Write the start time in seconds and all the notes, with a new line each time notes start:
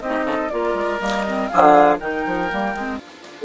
0.00 C4 D#4 G4 D#5
0.25 A4
0.49 A#3 F4 A#4 D5
0.74 G#3
0.99 G3 A#3 D#5
1.27 C4
1.47 F3 D4 G#4 F5
1.99 D#3 D#4 A#4 G5
2.26 F3
2.50 G3 A#3
2.75 G#3 C4